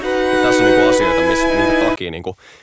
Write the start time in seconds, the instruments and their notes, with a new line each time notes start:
0.00 cello D#4, viola F#4, violin B4 F#5
0.99 viola E4, cello E4, violin G#5
1.48 viola D#4